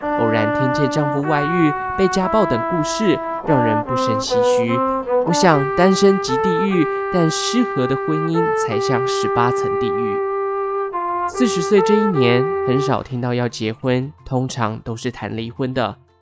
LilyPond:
\new Staff \with { instrumentName = "trombone" } { \time 4/4 \tempo 4 = 148 d'2. fis'4~ | fis'4. e'2~ e'8~ | e'8 d'4 c'4 b4 c'8~ | c'8 b8 d'8 g'2 a'8~ |
a'8 g'2.~ g'8~ | g'8 a'4 g'2~ g'8~ | g'2. f'4 | g'4 a'4 g'2 | }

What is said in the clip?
偶然听见丈夫外遇、被家暴等故事。让人不胜唏嘘。我想单身即地狱，但失和的婚姻才像十八层地狱。四十岁这一年，很少听到要结婚，通常都是谈离婚的。